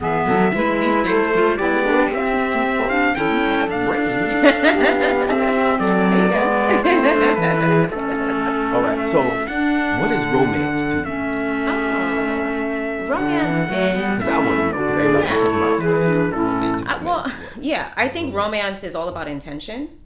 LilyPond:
<<
  \new Staff \with { instrumentName = "trumpet" } { \time 4/4 \tempo 4 = 114 e''2 c''4 d''4 | e''4. f''8 g''4 f''4~ | f''2 e''4 d''4~ | d''4 c''4 b'4 a'4~ |
a'4 e''4 fis''2~ | fis''4 e''2.~ | e''4 fis''2 e''4 | d''4 cis''4 b'4 a'4 | }
  \new Staff \with { instrumentName = "saxophone" } { \time 4/4 gis'8 a'8 b'4 a'4 g'4~ | g'2 a'2~ | a'4 g'2 a'4 | b'4 e'8 a'4 gis'8 a'4~ |
a'1~ | a'1~ | a'2. e'4 | fis'8 gis'8 a'4 gis'4 e'4 | }
  \new Staff \with { instrumentName = "clarinet" } { \time 4/4 b4 e'4. f'8 e'8 d'8 | c'4. d'8 e'4 d'4~ | d'2 c'2 | b4 c'8 d'8 e'4 cis'4~ |
cis'2 d'2~ | d'4 cis'2.~ | cis'4 d'4 a8 b8 cis'4 | d'4 e'4. d'8 cis'4 | }
  \new Staff \with { instrumentName = "cello" } { \time 4/4 e8 fis8 gis4 a4 b4 | c'2 cis'4 d'4~ | d'4 b4 c'4 fis4 | gis4 a4 e4 a4~ |
a2 d'4 d4~ | d4 a2.~ | a4 d8 e8 fis8 g8 a4 | d4 a4 e4 a,4 | }
>>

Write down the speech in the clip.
these these these things people want to know the answers to, folks, and you have brains on the couch. There you know what I'm saying? go. All right, so what is romance to you? oh, romance is. Because I want to know. Because everybody Yeah. talking about oh you romantic. I, well, yeah, I think romance is all about intention